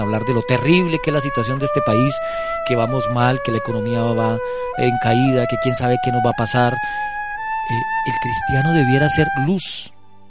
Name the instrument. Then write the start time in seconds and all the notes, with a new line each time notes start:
flute
0.00 B4
1.05 C#5
1.59 D5
2.09 E5
2.88 D5
3.18 C#5
3.68 B4
4.73 F#5
5.26 E5
5.80 F#5
6.32 G#5
7.36 A5
8.41 G5